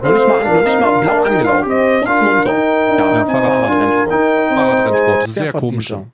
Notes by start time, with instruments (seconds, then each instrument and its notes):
0.00 tuba A3, trombone C4, horn C5, trumpet F5
0.42 tuba A#3, trombone D4, horn A#4
0.65 tuba C4, trombone D#4
0.82 tuba D4, trombone F4
1.05 tuba A#3, trombone D4
1.23 tuba D#4, trombone D#4, trumpet G5
1.44 tuba D4, trombone F4, trumpet F5
1.62 tuba C4, trombone G4, horn C5
1.69 trumpet D#5
2.05 tuba D4, trombone F4, horn A#4, trumpet F5
2.45 trombone D#4, tuba D#4, trumpet G5
2.88 tuba D4
3.26 tuba C4, horn C5, trumpet G#5
3.66 tuba D4, trombone F4, horn A#4
4.09 trombone D#4, tuba D#4, trumpet G5
4.49 tuba C4, horn C5
4.87 tuba G#3, trumpet G#5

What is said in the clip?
Noch nicht mal an, noch nicht mal blau angelaufen. Putzmunter. Ja, Ja. Fahrradrennsport. Also, Fa- Fahrradrennsport. Ist sehr, komisch.